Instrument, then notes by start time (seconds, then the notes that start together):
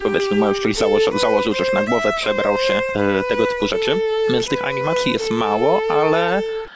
violin
0.00 G4
0.75 A4
1.11 B4
1.51 C5
1.87 E5
2.23 C5
2.96 B4
3.71 A4
4.46 B4
5.18 A4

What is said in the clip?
powiedzmy ma już coś założy, założył coś na głowę, przebrał się, yy, tego typu rzeczy. Więc tych animacji jest mało, ale